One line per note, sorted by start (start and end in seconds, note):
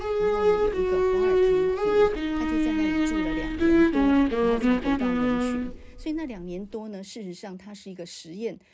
0.00 0.71 G#4
0.73 1.77 F#4
1.77 2.13 G#4
2.15 3.58 D#4
3.59 3.93 E4
3.93 4.28 C#4
4.31 4.62 A#3
4.62 4.80 B3
4.83 4.99 C#4
4.99 5.70 B3